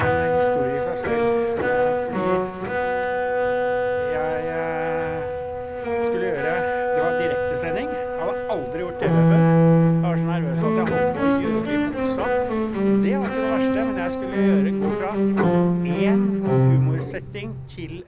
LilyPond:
\new Staff \with { instrumentName = "double bass" } { \time 4/4 \tempo 4 = 113 b2 ais4 b4 | fis4 b2.~ | b2. ais4 | b1~ |
b4 e2. | a8 b8 cis'8 a8 d'8 c'8 b8 a8 | g4 c'2 g4 | gis8 g8 f4 g4 c4 | }